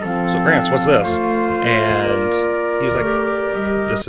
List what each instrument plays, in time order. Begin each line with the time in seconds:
0.00 double bass F3, clarinet C4, trumpet A4, flute F5
1.02 double bass A3, clarinet F4, trumpet C5
2.00 double bass A#3, trumpet A#4, flute D5
2.98 double bass A3, clarinet G4
3.52 double bass G3, flute D#5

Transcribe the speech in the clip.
"So, Gramps, what's this?" And he was like, "This